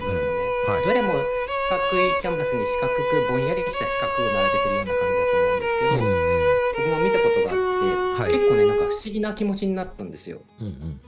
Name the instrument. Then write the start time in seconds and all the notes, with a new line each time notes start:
violin
0.00 B4
1.47 C#5
2.23 B4
3.73 C#5
4.86 B4
5.60 A#4
5.99 B4
6.73 A#4
7.50 F#4
8.24 G#4